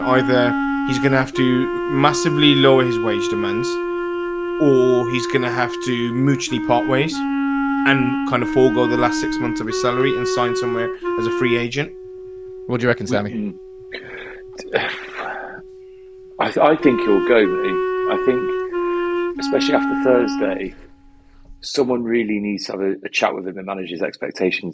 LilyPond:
\new Staff \with { instrumentName = "clarinet" } { \time 4/4 \tempo 4 = 93 cis'2 f'2~ | f'1~ | f'2 dis'4 cis'4~ | cis'4 dis'2 fis'4~ |
fis'4 f'4 fis'2~ | fis'1~ | fis'2 f'4 fis'4~ | fis'4 f'4 cis'2 | }